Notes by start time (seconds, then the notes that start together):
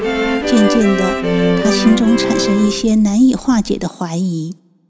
0.00 A3 C4 A4 F5
0.41 B3 D4 G4 D5
0.82 C4 E5
1.21 F3 A4 D5
1.61 G3 B3 G4
1.83 F4
2.01 C3 G3 E4 C5